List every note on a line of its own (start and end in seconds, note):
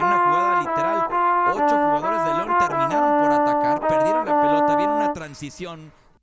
0.00 0.65 F4
0.65 1.10 E4
1.10 1.55 F4
1.56 2.01 D4
2.01 2.46 E4
2.47 2.70 F4
2.71 2.90 E4
2.90 3.81 D4
3.82 4.26 D#4
4.26 5.16 D4